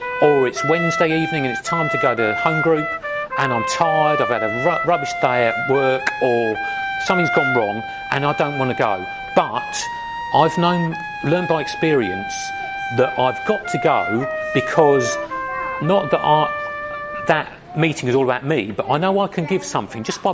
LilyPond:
\new Staff \with { instrumentName = "trumpet" } { \time 4/4 \tempo 4 = 110 b'4 e''4 g''4 e''4 | f''4 e''8 d''8 c''4 d''4 | e''4 f''4. g''8 gis''4 | g''4 f''4 g''2~ |
g''4. gis''8 ais''2 | gis''2 g''2~ | g''4 f''4 dis''4 d''4 | c''4 d''2. | }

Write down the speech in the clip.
or it's Wednesday evening and it's time to go to home group and I'm tired, I've had a ru- rubbish day at work, or something's gone wrong and I don't want to go. But I've known, learned by experience that I've got to go because not that I, that meeting is all about me, but I know I can give something just by